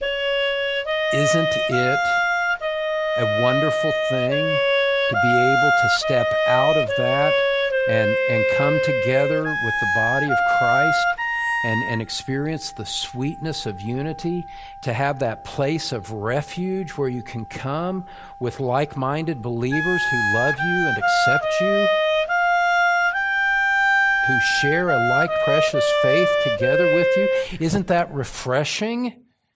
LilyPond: \new Staff \with { instrumentName = "clarinet" } { \time 4/4 \tempo 4 = 70 cis''4 dis''4 f''4 dis''4~ | dis''4 cis''4 f''4 dis''4 | cis''4 c''2 gis''4 | f''4 ais''4 g''2~ |
g''1~ | g''2. gis''4 | g''8 f''8 dis''4 f''4 g''4~ | g''4 f''8 dis''8 d''4 c''4 | }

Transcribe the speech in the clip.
Isn't it a wonderful thing to be able to step out of that and and come together with the body of Christ and, and experience the sweetness of unity, to have that place of refuge where you can come with like minded believers who love you and accept you, who share a like precious faith together with you. Isn't that refreshing